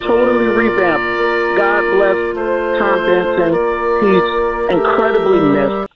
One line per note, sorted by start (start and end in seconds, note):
0.00 1.17 A#2
0.00 4.71 F4
0.00 2.36 A#4
0.00 2.35 D5
1.17 2.34 A#3
2.34 3.51 A3
2.34 3.52 C5
2.34 3.50 C5
3.50 4.68 A#3
3.50 5.86 A#4
3.50 4.70 D5
4.69 5.28 A3
4.69 5.86 G4
4.69 5.86 E5
5.29 5.86 G3